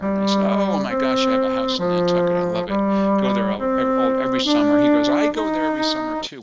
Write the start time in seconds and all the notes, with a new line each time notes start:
0.01 G3
0.88 C4
1.78 F3
2.68 G3
3.58 C4
4.45 D4
5.34 D#4